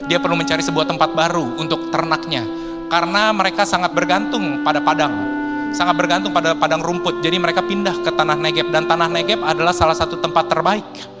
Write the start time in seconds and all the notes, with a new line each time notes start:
0.00 C#4
0.96 E4
3.90 D4
6.88 F4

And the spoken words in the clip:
Dia perlu mencari sebuah tempat baru untuk ternaknya. Karena mereka sangat bergantung pada padang. Sangat bergantung pada padang rumput. Jadi mereka pindah ke tanah Negeb. Dan tanah Negeb adalah salah satu tempat terbaik